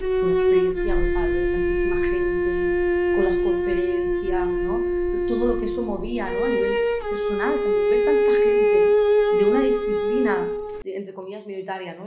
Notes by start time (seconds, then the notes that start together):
0.00 F#4
0.75 F4
6.26 A#4
7.00 G#4